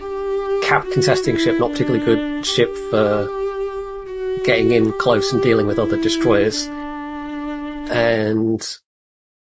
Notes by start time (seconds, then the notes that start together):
0.00 G4
0.83 F#4
1.23 E4
1.64 D4
2.45 G4
4.06 F#4
4.88 G4
5.68 E4
6.51 D4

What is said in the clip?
cap contesting ship, not particularly good ship for getting in close and dealing with other destroyers and